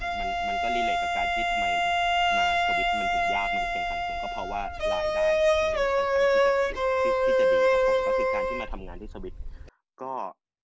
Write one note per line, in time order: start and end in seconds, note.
0.00 4.79 F5
4.79 5.75 D#5
5.75 6.72 C#5
6.75 8.68 C5